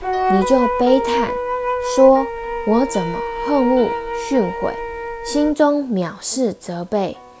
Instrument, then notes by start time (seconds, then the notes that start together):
flute
0.02 F#4
0.40 B4
0.85 A#4
1.26 B4
2.14 A#4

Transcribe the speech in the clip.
你就悲叹说：“我怎么恨恶训诲，心中藐视责备，